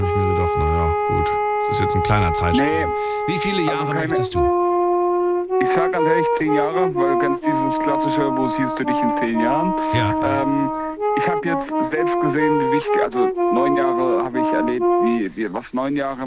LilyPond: \new Staff \with { instrumentName = "saxophone" } { \time 4/4 \tempo 4 = 126 gis'1~ | gis'1~ | gis'8 fis'8 f'2~ f'8 fis'8~ | fis'8 ais'4 gis'8 fis'8 f'4 dis'8~ |
dis'2~ dis'8 d'4 dis'8~ | dis'2. gis'4 | cis'8 dis'8 f'4 ais'4 gis'8 fis'8 | f'2 dis'4 f'4 | }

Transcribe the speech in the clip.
habe ich mir gedacht, naja, gut, das ist jetzt ein kleiner Zeitsprung. Nee, wie viele also Jahre also keine, möchtest du? Ich sage ganz ehrlich zehn Jahre, weil du kennst dieses klassische, wo siehst du dich in zehn Jahren. Ja. ja. Ich habe jetzt selbst gesehen, wie wichtig, also neun Jahre habe ich erlebt, wie, wie was neun Jahre